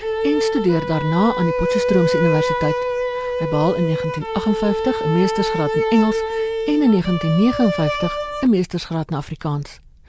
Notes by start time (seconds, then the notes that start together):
0.00 A4
0.68 B4
4.20 A4
7.04 D5